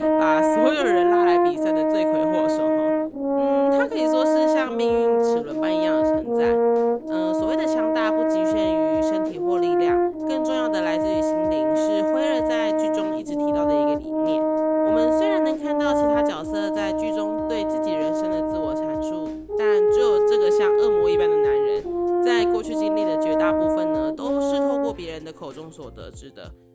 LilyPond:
\new Staff \with { instrumentName = "horn" } { \time 4/4 \tempo 4 = 77 dis'4 f'4 dis'2 | cis'4 dis'4 ais4 dis'4 | ais4 dis'2. | f'4 dis'2.~ |
dis'4 d'4 dis'2 | d'4 dis'2.~ | dis'4 gis'2. | f'4 dis'2 cis'4 | }